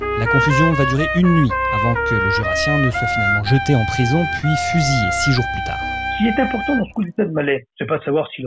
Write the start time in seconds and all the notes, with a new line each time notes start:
0.00 G#4
0.25 A#4
0.49 C5
0.71 C#5
0.97 D#5
1.23 C#5
1.49 C5
1.94 A#4
2.42 D#5
2.93 F5
3.45 G5
4.43 F5
5.36 G5